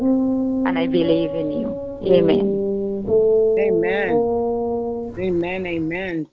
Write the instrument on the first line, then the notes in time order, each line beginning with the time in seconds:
tuba
0.00 C4
1.01 C#4
2.03 G3
3.07 A3
4.08 A#3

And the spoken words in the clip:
and I believe in you. Amen. Amen. Amen. Amen.